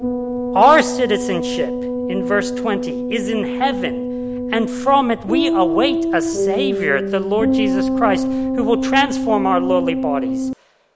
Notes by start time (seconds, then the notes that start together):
0.00 B3
5.28 E4
6.33 G3
7.39 C4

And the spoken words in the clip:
Our citizenship, in verse 20, is in heaven, and from it we await a Savior, the Lord Jesus Christ, who will transform our lowly bodies